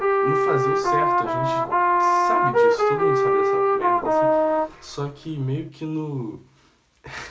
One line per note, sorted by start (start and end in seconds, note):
0.00 0.84 G4
0.84 1.25 F4
1.25 1.68 E4
1.70 2.54 F4
2.54 2.75 A#4
2.78 2.98 G#4
2.98 3.81 G4
3.81 4.02 F4
4.05 4.69 D#4